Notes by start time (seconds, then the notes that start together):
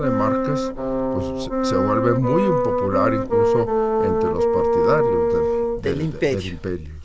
0.00 C4
0.75 C3
1.48 C4
2.20 B3
2.89 C4
3.29 A#3
3.65 A3
4.35 A#3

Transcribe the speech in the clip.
de Márquez pues se vuelve muy impopular incluso entre los partidarios del, imperio.